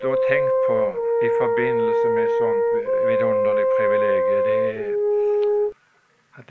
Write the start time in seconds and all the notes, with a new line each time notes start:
0.00 C5
0.94 A#4
2.84 C5
4.75 G#4